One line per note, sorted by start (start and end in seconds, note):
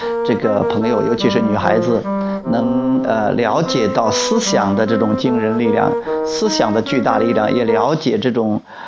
0.00 0.40 A#3
0.42 0.60 C4
0.60 0.80 A#3
0.80 1.18 A3
1.18 1.58 G3
1.60 2.00 F3
2.03 2.42 G3
2.42 3.62 C3
3.63 4.02 C4
4.02 4.42 B3
4.44 4.84 G3
4.84 5.23 C4
5.23 5.61 A3
5.61 6.02 A#3
6.04 6.43 D#3
6.43 6.83 D#4
6.85 7.05 C#4
7.06 7.65 C4
7.65 7.85 A#3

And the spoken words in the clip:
这个朋友，尤其是女孩子。能呃了解到思想的这种惊人力量，思想的巨大力量，也了解这种